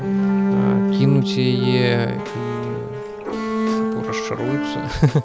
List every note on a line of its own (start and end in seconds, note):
0.00 2.18 G3
2.18 3.27 G#3
3.30 4.36 A3
4.36 4.91 D4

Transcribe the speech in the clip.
а, кінуць яе і типу, расчаруюцца